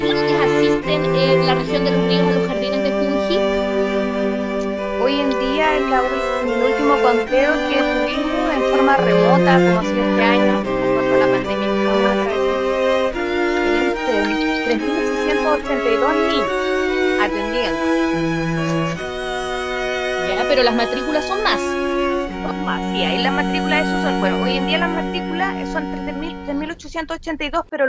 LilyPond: <<
  \new Staff \with { instrumentName = "violin" } { \time 4/4 \tempo 4 = 72 a'4 c''4 d''2~ | d''2~ d''8. e''4 f''16~ | f''8. g''4 dis''4 d''8 dis''16 f''16 d''16~ | d''8. c''4 d''4 dis''4 f''16~ |
f''8. g''4 gis''4 e''4 fis''16~ | fis''8. gis''2 fis''4~ fis''16~ | fis''8. gis''4.~ gis''16 fis''4.~ | fis''1 | }
  \new Staff \with { instrumentName = "violin" } { \time 4/4 f'4 g'4 a'4 g'4~ | g'4.~ g'16 b'4 c''4~ c''16~ | c''8. d''4. c''4. b'16~ | b'8. g'4 b'4 c''4 ais'16~ |
ais'4.~ ais'16 gis'4 cis''4~ cis''16~ | cis''16 b'2 cis''8 dis''4~ dis''16~ | dis''4.~ dis''16 cis''4 ais'4~ ais'16~ | ais'1 | }
  \new Staff \with { instrumentName = "viola" } { \time 4/4 d'4 c'2. | b4.~ b16 g'2 a'16~ | a'8. d'4 dis'8 g'8 gis'8 f'8 d'16~ | d'8. dis'4 g'2 f'16~ |
f'8. dis'2 gis'4 fis'16~ | fis'8. e'2 fis'4~ fis'16~ | fis'4.~ fis'16 f'4 cis'4~ cis'16~ | cis'1 | }
  \new Staff \with { instrumentName = "cello" } { \time 4/4 d4 e4 f4 g4~ | g2~ g8. c'8 b8 a16~ | a8. b4 c'4 f4 g16~ | g8. c4 g4 c'4 d'16~ |
d'8. dis'4 c'4 cis'4 dis'16~ | dis'8. e'4 e4 b4~ b16~ | b4.~ b16 cis'4 fis4~ fis16~ | fis1 | }
>>